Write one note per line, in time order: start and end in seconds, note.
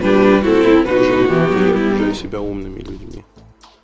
0.00 0.44 G3
0.00 0.42 D4
0.00 0.42 G4
0.00 0.43 B4
0.42 0.85 C4
0.42 0.86 E4
0.42 0.63 F#4
0.42 0.85 A4
0.63 0.85 E4
0.85 1.29 B2
0.85 1.30 D#4
0.85 1.71 F#4
0.85 1.27 B4
1.27 1.50 E3
1.27 2.17 B3
1.27 2.14 G4
1.50 1.71 F#3
1.73 2.16 G3
1.73 1.95 E4
1.96 2.18 D#4